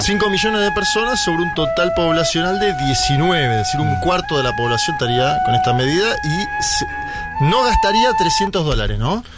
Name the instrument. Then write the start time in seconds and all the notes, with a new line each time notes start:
flute
0.00 G#5
1.55 E5
2.33 F#5
4.22 G#5
5.02 F#5
5.80 G#5
7.33 A5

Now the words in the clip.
5 millones de personas sobre un total poblacional de 19, es decir, un Mm. cuarto de la población estaría con esta medida y no gastaría 300 dólares, ¿no?